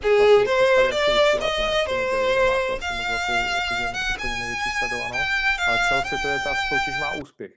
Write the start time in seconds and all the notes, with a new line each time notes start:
0.02 G#4
0.45 C5
0.91 D5
1.41 D#5
1.86 C5
2.81 F5
3.93 F#5
4.19 G#5
5.12 G5
5.58 F5
6.04 G5